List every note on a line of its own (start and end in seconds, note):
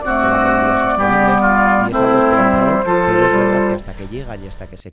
0.00 0.98 A3
0.00 0.96 C4
0.00 0.98 F#4
0.00 1.88 D5
0.96 1.90 G3
0.96 1.88 B3
0.96 1.41 G4
1.41 1.88 F4
1.88 2.36 A3
1.88 2.82 C4
1.88 2.85 E4
1.88 3.80 C5
2.36 2.83 G3
2.85 3.30 F3
2.85 3.79 F4
2.85 3.79 A4
3.30 3.77 G3